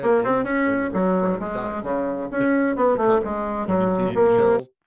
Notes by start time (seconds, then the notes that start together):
0.02 A#3
0.24 C4
0.44 C#4
0.93 F#3
1.39 G#3
1.83 C#3
2.30 C#4
2.75 B3
2.97 A3
3.24 G#3
3.67 F#3
4.14 A#3